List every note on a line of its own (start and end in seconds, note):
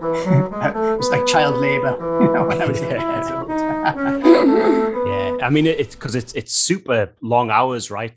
0.00 0.24 E3
0.24 0.49 F#3
0.50 0.72 G#3
0.72 0.97 A3
0.97 1.96 B3
1.99 2.95 E3
2.95 3.44 E4
3.47 3.94 D#4
3.94 4.19 C#4
4.21 4.45 B3
4.45 4.92 A3
4.92 5.41 B3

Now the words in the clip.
it was like child labor when I was yeah. years old. yeah, I mean it's because it's it's super long hours, right?